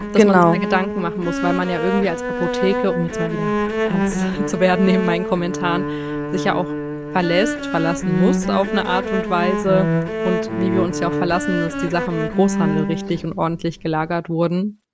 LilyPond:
\new Staff \with { instrumentName = "cello" } { \time 4/4 \tempo 4 = 146 gis2. cis'4 | ais4 b2~ b8 a8 | gis4 a8 g8 fis8 d8 a4~ | a4 d2.~ |
d4. d'4 cis'4 fis8~ | fis8 g8 a8 b8 a8 gis4 e8~ | e8 a4 a,4 d4 d'8~ | d'8 cis'8 b8 a8 g2 | }